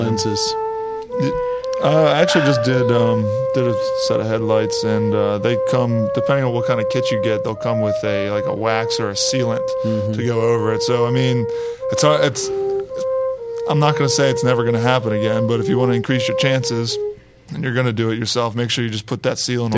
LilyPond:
\new Staff \with { instrumentName = "horn" } { \time 4/4 \tempo 4 = 112 a'2 b'4 c''4 | d''4 b'4 c''2 | ais'2 c''4 cis''4 | c''2 dis''4 d''8 c''8 |
ais'4 c''2 ais'4~ | ais'2 c''4 g'4 | c''4 ais'2. | c''4 g'4 c''4 ais'8 gis'8 | }